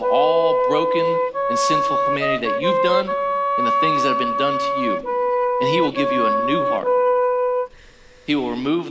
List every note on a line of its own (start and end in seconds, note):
0.00 1.31 B4
1.31 2.19 C#5
2.19 2.41 D#5
2.42 2.60 C#5
2.60 3.04 C5
3.05 5.02 C#5
5.03 5.90 B4
5.93 6.80 C#5
6.81 7.69 B4